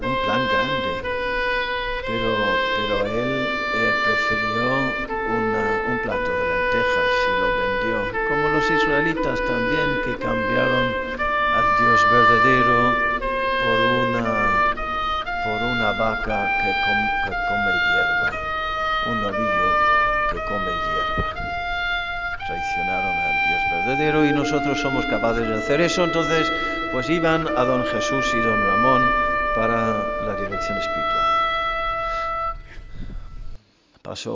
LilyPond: \new Staff \with { instrumentName = "oboe" } { \time 4/4 \tempo 4 = 59 c''4 b'4 c''4 d''4~ | d''4 a'4 b'2 | a'4 b'4 c''4 d''4~ | d''4 c''4 d''8 dis''8 f''4 |
g''4 f''4 dis''4 d''4 | dis''4 f''4 g''2 | f''4 e''2 d''4~ | d''2 e''2 | }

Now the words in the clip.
un plan grande, pero, pero él eh, prefirió un plato de lentejas y lo vendió, como los israelitas también que cambiaron al Dios verdadero por una, por una vaca que come hierba, un novillo que come hierba. Traicionaron al Dios verdadero y nosotros somos capaces de hacer eso. Entonces, pues iban a don Jesús y don Ramón para la dirección espiritual. Pasó